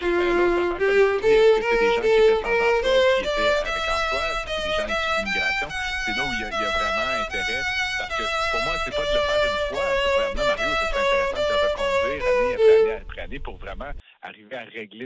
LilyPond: \new Staff \with { instrumentName = "violin" } { \time 4/4 \tempo 4 = 148 f'2 g'4 a'4 | ais'4 a'4 ais'4 c''4 | d''4 e''2 dis''4 | e''4 g''4 fis''2 |
e''2 fis''2 | e''2 d''2 | cis''4. d''8 e''4 cis''4 | d''4 cis''4 b'4 a'4 | }